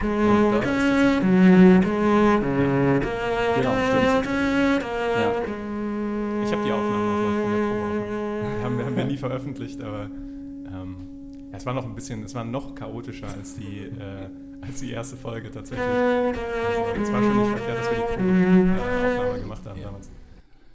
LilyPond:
\new Staff \with { instrumentName = "cello" } { \time 4/4 \tempo 4 = 99 gis4 cis'4 fis4 gis4 | cis4 ais4 c'4 cis'4 | ais4 gis2.~ | gis2. cis'4~ |
cis'1~ | cis'1~ | cis'2 b4 ais4 | gis4 ais4 fis4 b4 | }